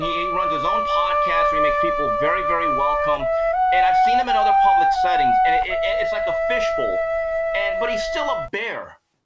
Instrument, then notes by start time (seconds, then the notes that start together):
flute
0.00 D5
3.18 E5
3.53 F#5
4.26 G5
4.93 F#5
5.68 E5